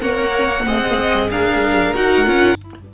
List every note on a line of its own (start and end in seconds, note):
0.00 0.65 A#3
0.00 0.64 A#4
0.00 0.65 C#5
0.00 1.28 F#5
0.65 1.29 C4
0.65 1.94 G#4
0.65 1.30 D#5
1.30 1.94 D4
1.30 2.55 A#4
1.30 1.94 F5
1.94 2.26 D#4
1.94 2.25 F#4
1.94 2.55 F#5
2.25 2.55 C#4
2.25 2.55 F4